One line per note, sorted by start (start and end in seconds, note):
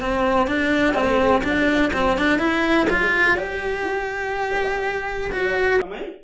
0.00 0.47 C4
0.47 0.93 D4
0.93 1.42 C4
1.43 1.91 D4
1.93 2.17 C4
2.17 2.38 D4
2.38 2.87 E4
2.89 3.37 F4
3.37 5.30 G4
5.31 5.80 F#4